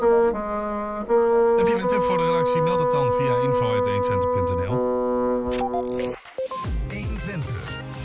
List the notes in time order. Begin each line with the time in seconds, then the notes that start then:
0.00 A#3
0.32 G#3
1.07 A#3
1.80 B3
4.67 B2